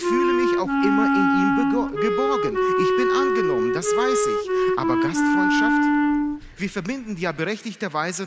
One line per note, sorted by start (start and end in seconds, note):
0.00 0.63 F4
0.63 1.90 C#4
1.92 2.52 G#4
2.52 3.79 F#4
3.81 4.44 G#4
4.44 4.76 F#4
4.78 5.10 E4
5.10 6.38 D4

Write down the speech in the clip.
fühle mich auch immer in ihm geborgen. Ich bin angenommen, das weiß ich. Aber Gastfreundschaft? Wir verbinden ja berechtigterweise